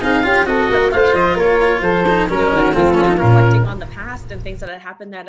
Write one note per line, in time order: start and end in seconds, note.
0.00 0.23 C4
0.00 0.23 D#4
0.00 0.23 G#4
0.00 0.46 F5
0.23 0.46 C#4
0.23 0.45 F4
0.23 0.46 G4
0.45 0.68 C4
0.45 0.91 F#4
0.45 0.69 A4
0.45 0.91 D#5
0.69 0.93 A#3
0.69 0.92 A#4
0.91 1.14 A3
0.91 2.05 F4
0.91 1.34 C5
0.91 1.14 F5
1.14 1.36 F3
1.14 1.37 D#5
1.34 1.81 A#3
1.34 1.80 A#4
1.34 1.81 C#5
1.81 2.27 F3
1.81 2.28 A4
1.81 2.26 C5
2.08 2.28 D#4
2.28 2.52 F#3
2.28 2.73 C#4
2.28 2.52 A#4
2.28 2.74 A#4
2.52 2.75 D#3
2.52 2.74 F#4
2.73 3.21 F3
2.73 2.94 C4
2.73 3.65 F4
2.73 3.19 A4
2.94 3.05 C#4
3.06 3.17 D#4
3.17 3.67 A#2
3.17 3.62 C#4
3.17 3.65 A#4